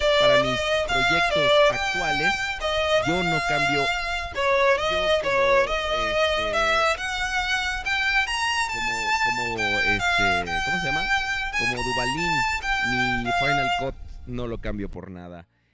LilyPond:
\new Staff \with { instrumentName = "violin" } { \time 4/4 \tempo 4 = 138 d''4 dis''4 f''4 d''4 | g''2 dis''4 f''4~ | f''2 cis''4 dis''4 | cis''4 dis''2 e''4 |
fis''2 g''4 ais''4 | a''2 g''4 f''4 | g''2~ g''8 gis''8 ais''4 | a''4 g''4. f''4. | }